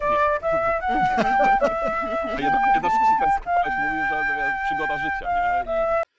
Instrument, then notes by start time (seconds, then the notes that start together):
flute
0.00 D5
0.41 E5
0.80 F#5
1.22 G5
1.59 E5
2.40 G5
2.82 A5
3.18 G5
3.45 F5
3.63 G5
5.23 F5
5.66 E5